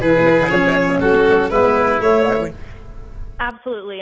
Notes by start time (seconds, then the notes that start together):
0.00 E3 E4 G#4 B4
0.48 F3 C#4 C#5
1.00 F#3 F#4 A4
1.49 G#3 B3 E4 B4
1.99 A3 C#5